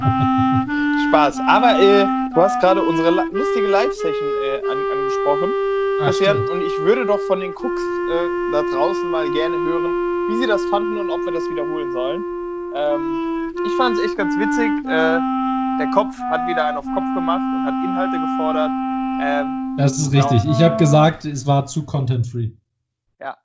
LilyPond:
\new Staff \with { instrumentName = "clarinet" } { \time 4/4 \tempo 4 = 91 c'4 d'4 c'4. b8 | e'4 g'4 gis'4 g'4~ | g'2.~ g'8 f'8~ | f'1~ |
f'2.~ f'8 e'8~ | e'8 f'4 d'4 c'4.~ | c'8 b4 c'2~ c'8~ | c'2~ c'8 ais8 a4 | }